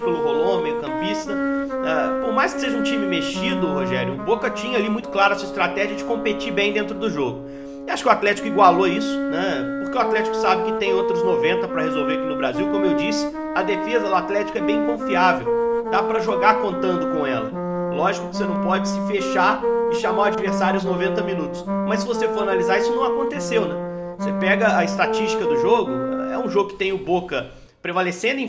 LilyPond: \new Staff \with { instrumentName = "bassoon" } { \time 4/4 \tempo 4 = 72 ais4 dis'8 cis'8 c'4 cis'4 | fis4 gis4 cis2~ | cis2 cis'2 | a4 ais4 c'4 d'4 |
dis'4. d'8 c'8 ais8 a8 b8 | c'4 f4 g4 c'8 ais8 | a8 g8 f4 g8 a8 ais4 | f4 g4 a8 ais8 c'4 | }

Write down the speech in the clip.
pelo Rolon, meio campista. Uh, por mais que seja um time mexido, Rogério, o Boca tinha ali muito clara sua estratégia de competir bem dentro do jogo. E acho que o Atlético igualou isso, né? Porque o Atlético sabe que tem outros 90 para resolver aqui no Brasil. Como eu disse, a defesa do Atlético é bem confiável. Dá para jogar contando com ela. Lógico que você não pode se fechar e chamar o adversário aos 90 minutos. Mas se você for analisar, isso não aconteceu, né? Você pega a estatística do jogo, é um jogo que tem o Boca prevalecendo em